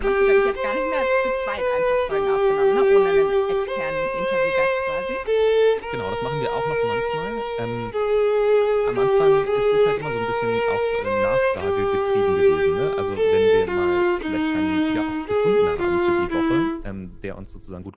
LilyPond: \new Staff \with { instrumentName = "violin" } { \time 4/4 \tempo 4 = 114 g'4 c''2 b'4 | g'2. c''4~ | c''2 a'4 ais'4~ | ais'2. gis'4~ |
gis'4 g'4 gis'4 ais'4~ | ais'4 c''4 g'2~ | g'4 a'4 f'4 dis'4~ | dis'4 gis'4 f'4 e'4 | }